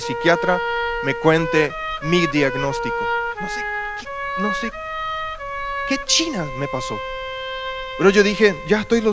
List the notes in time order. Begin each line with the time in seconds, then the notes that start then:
0.00 A#4
1.33 B4
1.69 D#5
2.00 C#5
2.34 B4
2.69 A#4
3.35 G#4
4.04 C#5
4.71 D#5
5.38 C#5
6.07 C5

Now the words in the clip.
psiquiatra me cuente mi diagnóstico. No sé qué, no sé qué china me pasó. Pero yo dije, ya estoy lo